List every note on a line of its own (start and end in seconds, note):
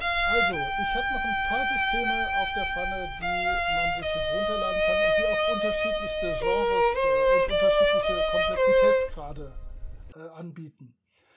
0.00 0.52 F5
0.52 3.20 G5
3.21 4.01 F5
4.01 6.41 D#5
6.41 6.94 A#4
6.94 7.48 C5
7.49 8.02 D5
8.02 8.56 D#5
8.56 9.09 C5